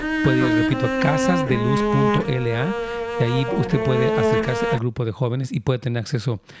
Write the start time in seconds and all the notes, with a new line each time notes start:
0.00 D#4
0.71 C4
1.49 G#3
2.21 A#3
3.70 A3
4.43 A#3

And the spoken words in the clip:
Puede ir, repito, a casasdeluz.la y ahí usted oh. puede acercarse al grupo de jóvenes y puede tener acceso